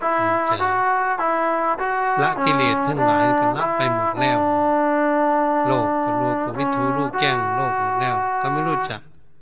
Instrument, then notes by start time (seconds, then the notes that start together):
trombone
0.01 E4
0.59 F#4
1.19 E4
1.78 F#4
2.36 C#4
2.96 D4
3.59 E4
4.16 D4
6.53 C#4
7.13 F#4